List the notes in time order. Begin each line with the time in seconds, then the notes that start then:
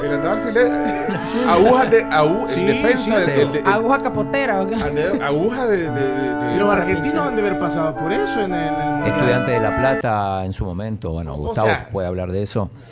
0.00 C#4 E4 A4 E5
0.52 D4
0.59 F#5
1.06 A3 C#4 E5
5.82 D3 D4 F#5
7.38 D4
7.92 C#4 E4 G5
8.46 D4 F#5
8.99 G3 B4 E5
9.50 A3 C#4 A4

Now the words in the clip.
él andaba alfiler, eh, agujas de, agu- en Sí, defensa sí, del- sí. el de- el- Aguja capotera. ¿o qué? ande- aguja de, de- de- de- Los argentinos han de haber pasado por eso en el, en el mundial. Estudiante de La Plata en su momento, bueno, O Gustavo sea- puede hablar de eso.